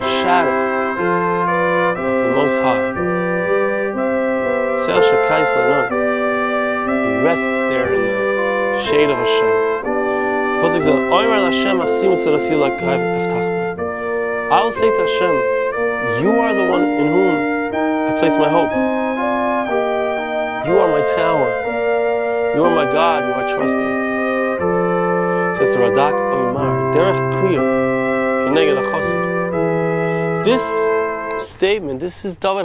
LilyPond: <<
  \new Staff \with { instrumentName = "trumpet" } { \time 4/4 \tempo 4 = 61 c''4. d''8 e''4 d''4 | e''4 f''4 d''4 e''4 | d''4 c''4 d''4 e''4 | f''2 d''4 c''4 |
d''8 dis''8 f''4 g''4 gis''4 | g''4 f''2 g''4 | dis''4 d''2 c''4 | e''4 d''4 e''4 c''4 | }
  \new Staff \with { instrumentName = "horn" } { \time 4/4 g'4 a'8 b'8 c''4 b'4 | c''2 d''4. c''8 | b'4 a'4 g'2 | f'4 a'4 ais'4 c''4 |
ais'2. c''8 d''8 | dis''2 d''2~ | d''8 c''4. b'4 g'4 | c''4 b'2 a'4 | }
  \new Staff \with { instrumentName = "trombone" } { \time 4/4 e'4 f'4 g'2~ | g'4 a'4 g'2~ | g'8 f'8 e'4 d'4 c'4~ | c'4 f'2.~ |
f'2 dis'4. f'8 | g'8 dis'8 c''4 ais'4 g'4~ | g'4 a'4 g'8 f'8 e'4 | g'2 gis'4 e'4 | }
  \new Staff \with { instrumentName = "tuba" } { \time 4/4 c'4 f4 c'4 f8 g8 | c'8 b8 a4 b4 c'4 | g4 a4 b4 c'4 | a4 f4 ais4 a4 |
ais8 c'8 d'4 dis'8 d'8 c'4 | ais4 a4 ais4 b4 | c'4 f4 g4 c4 | c'4 g8 f8 e4 a4 | }
>>